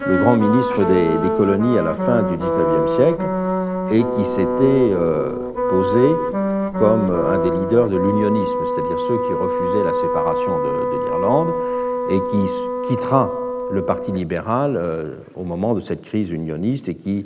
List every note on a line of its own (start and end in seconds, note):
0.00 0.39 C#4
0.39 0.78 B3
0.79 1.58 A3
1.58 1.96 G#3
1.96 2.36 F#3
2.39 3.17 E3
3.17 3.95 F#3
3.95 5.53 B2
5.54 6.31 B3
6.31 6.71 G3
6.72 7.11 F#3
7.11 7.89 E3
7.90 14.19 B3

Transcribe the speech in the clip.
ministre des, colonies à la fin du XIXe siècle, et qui s'était euh, posé comme un des leaders de l'unionisme, c'est-à-dire ceux qui refusaient la séparation de, de l'Irlande, et qui quittera le Parti libéral euh, au moment de cette crise unioniste et qui